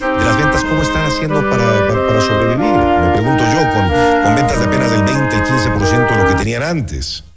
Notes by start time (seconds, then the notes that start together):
0.00 C4 D#4 G4 C5
0.62 G#3 C5
1.28 G3 G4 B4 D5
1.91 C4 C5 D#5
2.55 D4 F4 A#4 F5
3.22 D#4 G5
3.87 A#3 D4 F5
4.22 G#3
4.49 G3 D#4 D#5
5.12 G#3 G#4 C5
5.79 D#3 G4 A#4
6.14 C#4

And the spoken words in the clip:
de las ventas. ¿Cómo están haciendo para, para, para sobrevivir? Me pregunto yo, con, con ventas de apenas del 20, el 15% de lo que tenían antes.